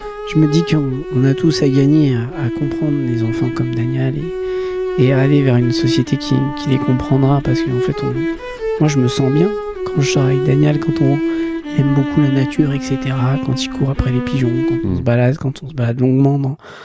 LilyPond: \new Staff \with { instrumentName = "viola" } { \time 4/4 \tempo 4 = 129 gis'2 fis'2~ | fis'4 e'2.~ | e'4 fis'2. | e'4 d'2. |
e'8 fis'8 gis'8 e'8 b'8 a'8 gis'4~ | gis'4 fis'2 e'4~ | e'4 d'2 c'4~ | c'2 b4 e'4 | }